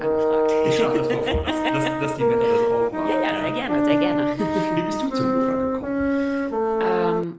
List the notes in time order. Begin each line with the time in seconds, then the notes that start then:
0.00 D#3
1.46 D#4
2.18 A#3
2.91 D#4
3.67 D4
4.37 D#4
5.09 C4
5.81 C#4
6.50 A3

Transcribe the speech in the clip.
angefragt. Ich schlage das mal vor, dass, dass, dass, die Männer das auch machen. Ja, ja, sehr gerne, sehr gerne. Wie bist du zum Yoga gekommen? Ähm,